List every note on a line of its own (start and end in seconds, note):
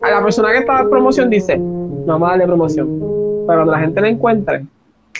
0.01 0.76 A#3
0.76 1.14 G#3
1.14 1.51 F#3
1.52 1.89 F3
1.89 2.23 C#3
2.23 2.60 F#3
2.65 3.00 D#3
3.00 3.73 G#3
3.73 4.48 C#3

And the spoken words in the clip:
a la persona que está en promoción dice, no vamos a darle promoción. Pero cuando la gente la encuentre,